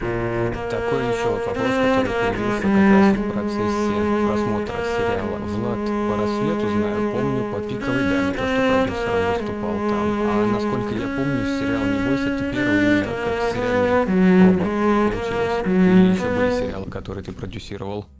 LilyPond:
\new Staff \with { instrumentName = "cello" } { \time 4/4 \tempo 4 = 115 ais,4 ais2 c'4 | ais8 gis8 g4 gis2~ | gis4 ais4 gis2~ | gis2. cis'4 |
c'4 ais4 gis2~ | gis4 cis'2. | d'4 ais4 b4 fis4 | gis4 ais4 fis4 b4 | }